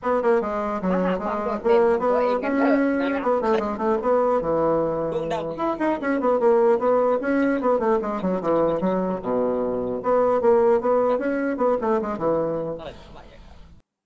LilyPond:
\new Staff \with { instrumentName = "bassoon" } { \time 4/4 \tempo 4 = 150 b8 ais8 gis4 fis4 gis4 | ais4 b4 cis'2 | b8 a8 gis8 a8 b4 e4~ | e2 e'8 dis'8 cis'8 b8 |
ais4 b4 cis'4 b8 a8 | gis8 fis8 e4 fis4 b,4~ | b,4 b4 ais4 b4 | cis'4 b8 a8 gis8 e4. | }